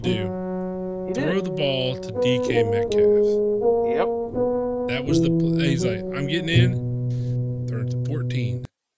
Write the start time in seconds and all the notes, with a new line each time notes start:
0.03 F#3
2.14 B3
2.53 A#3
2.88 G#3
3.60 A#3
4.34 B3
5.07 E3
5.78 F#3
6.54 B2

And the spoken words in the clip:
do. He Throw did. the ball to DK Metcalf. Yep. That was the. pl- He's like, I'm getting in. Throw it to 14,